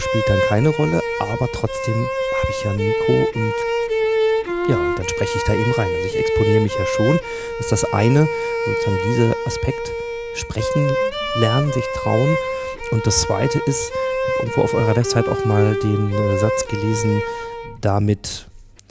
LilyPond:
\new Staff \with { instrumentName = "violin" } { \time 4/4 \tempo 4 = 108 c''4 ais'2 c''4~ | c''4 a'4 ais'4 a'4 | f'4 ais'2 a'4 | c''4 ais'2.~ |
ais'2. c''4 | d''4 c''2 ais'4~ | ais'4 c''4 ais'4 g'4~ | g'4 c''4 ais'2 | }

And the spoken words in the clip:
spielt dann keine Rolle, aber trotzdem habe ich ja ein Mikro und ja, dann spreche ich da eben rein. Also ich exponiere mich ja schon. Das ist das eine, sozusagen dieser Aspekt sprechen, lernen, sich trauen. Und das zweite ist, ich habe irgendwo auf eurer Website auch mal den äh, Satz gelesen, damit